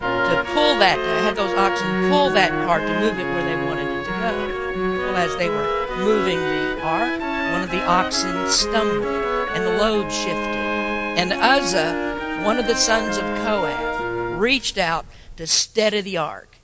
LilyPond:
<<
  \new Staff \with { instrumentName = "oboe" } { \time 4/4 \tempo 4 = 133 ais'4 cis''4 dis''4 cis''4~ | cis''2 c''4 cis''4~ | cis''2. dis''4 | e''4 dis''8 e''8 fis''4 gis''4 |
a''4 gis''8 fis''8 e''4 dis''4 | e''4 fis''4 gis''2~ | gis''2. g''4~ | g''4 f''2. | }
  \new Staff \with { instrumentName = "oboe" } { \time 4/4 f'4 ais'4 c''4 ais'4~ | ais'8. gis'16 fis'4 gis'2~ | gis'4 ais'8 b'8 cis''2 | b'1 |
cis''8 dis''8 e''8 dis''8 gis'8 ais'8 c''4 | cis''2 c''2~ | c''4 cis''4 ais'2 | c''2 ais'2 | }
  \new Staff \with { instrumentName = "horn" } { \time 4/4 cis'4 f'4 fis'4 f'4 | fis'4. f'8 dis'4 f'4~ | f'4 fis'2. | gis'4 fis'2 e'4~ |
e'4 dis'4 e'8 fis'8 gis'4~ | gis'4 a'4 dis'2~ | dis'4 f'2 dis'4~ | dis'2 d'8 dis'8 f'4 | }
  \new Staff \with { instrumentName = "cello" } { \time 4/4 ais,4 ais4 a4 ais4 | fis4 dis4 gis4 cis4~ | cis4 fis8 gis8 ais8 fis8 b8 ais8 | gis8 ais8 b8 cis'8 dis'4 e'4 |
cis'4 c'4 cis'4 gis4 | cis'8 b8 a4 gis2~ | gis4 cis'4 d'4 dis'8 d'8 | c'8 ais8 gis4 ais4 ais,4 | }
>>